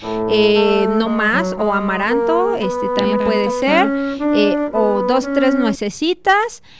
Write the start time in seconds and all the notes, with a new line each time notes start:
0.01 A2
0.54 A3
1.04 G#3
1.32 F#3
1.57 G#3
2.06 A#3
2.59 B3
3.64 C#4
4.19 D4
4.72 B3
5.21 C#4